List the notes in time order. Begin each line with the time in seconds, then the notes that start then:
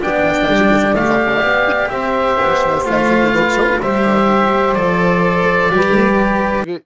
0.00 B3 D4 D5 G5
0.47 G3
0.93 A3 G4 F5
1.41 B3
1.88 C4 C5 E5
2.41 B3
2.85 A3 F4 F5
3.32 B4
3.81 G3 G4 C5 E5
4.74 F3 A4 D5
5.71 G3 G4 B4